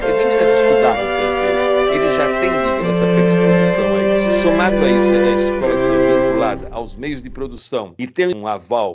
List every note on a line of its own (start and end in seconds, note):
0.00 0.95 A3
0.00 0.95 A4
0.00 0.93 C5
0.00 1.87 F5
0.93 1.87 B3
0.93 2.82 G4
0.93 2.33 D5
1.87 2.80 C4
1.87 2.81 E5
2.34 4.69 C5
2.80 3.74 F3
2.80 3.75 A4
2.80 5.59 D5
3.74 5.62 G3
3.74 4.22 G4
4.25 4.44 F4
4.44 4.67 E4
4.68 5.62 F4
4.68 5.63 B4
5.59 6.58 C3
5.59 6.58 E4
5.59 6.57 G4
5.59 6.53 C5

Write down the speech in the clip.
Ele nem precisa estudar muitas vezes, ele já tem, digamos, essa predisposição a isso. Somado a isso, a escola está vinculada aos meios de produção e ter um aval